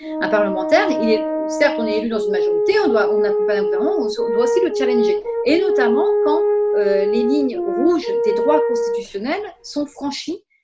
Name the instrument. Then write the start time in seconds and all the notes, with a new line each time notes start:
horn
0.00 D#4
2.10 G#4
4.17 A#4
4.69 G#4
5.24 A#4
5.47 G#4
7.52 F4
8.03 A#4